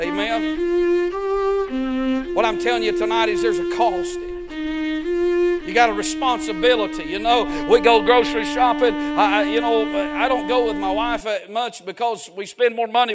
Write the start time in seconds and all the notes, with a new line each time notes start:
0.02 D4
0.28 D#4
0.56 F4
1.11 G4
1.68 C4
2.24 F4
4.49 D#4
5.04 F4
5.61 D#4
7.27 D4